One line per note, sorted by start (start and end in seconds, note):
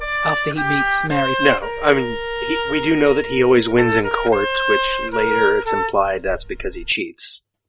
0.00 0.54 D5
0.56 1.09 G4
1.09 1.61 C5
1.61 3.75 A#4
3.76 4.03 A4
4.03 4.30 A#4
4.31 5.11 C5
5.12 5.65 A#4
5.65 5.92 A4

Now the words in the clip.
after he meets Mary. No, I mean, he, we do know that he always wins in court, which later it's implied that's because he cheats.